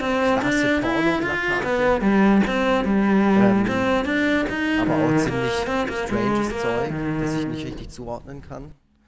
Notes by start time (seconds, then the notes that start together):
0.00 C4
0.42 D4
0.82 E4
1.22 F4
1.63 B3
2.01 G3
2.47 C4
2.84 G3
3.67 C4
4.05 D4
4.49 D#4
4.86 D#3
5.28 A#3
5.66 C4
5.88 A#3
6.10 G#3
6.50 A#3
6.89 D#3